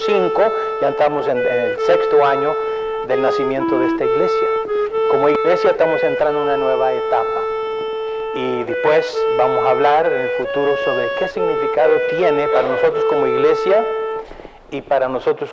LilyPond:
\new Staff \with { instrumentName = "clarinet" } { \time 4/4 \tempo 4 = 135 a'2. b'4 | a'2. gis'4 | e'4 a'4. gis'8 a'4~ | a'4 b'4 a'2~ |
a'2.~ a'8 b'8~ | b'8 a'2 b'4 cis''8~ | cis''4. a'4 b'4 a'8~ | a'8 b'8 a'2. | }